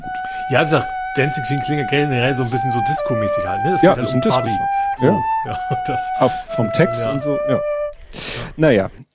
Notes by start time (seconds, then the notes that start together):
0.00 F#5
2.50 G5
2.97 D5
3.46 G5
3.99 E5
4.46 G5
4.98 A5
5.45 F#5
6.47 E5
7.20 D5